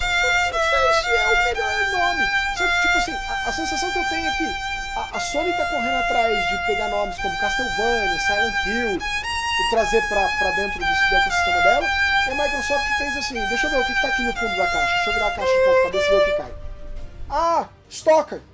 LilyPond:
\new Staff \with { instrumentName = "violin" } { \time 4/4 \tempo 4 = 117 f''4 e''4 f''4 g''4~ | g''4 f''4 g''2~ | g''2 f''2~ | f''2 g''2~ |
g''4. gis''8 ais''4 gis''4~ | gis''4 g''4 f''4 g''4 | gis''2 g''2 | f''2 c''4 d''4 | }